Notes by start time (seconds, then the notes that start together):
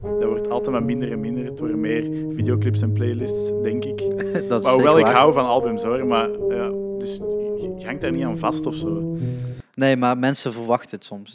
0.03 G#3
0.78 C#3
1.58 D#3
2.37 G#2
3.19 G#3
3.98 G3
4.81 G#3
5.22 B3
5.58 A#3
5.97 G#3
6.39 G3
7.20 G#3
7.61 F#3
8.01 E3
8.39 D#3
8.80 E3
9.19 B2